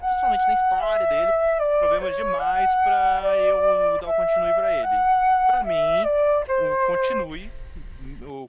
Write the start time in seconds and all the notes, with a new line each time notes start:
0.00 F#5
0.80 E5
1.59 D5
2.00 C#5
2.39 F#5
3.20 D5
4.05 E5
4.82 F#5
5.64 E5
6.04 D5
6.47 C5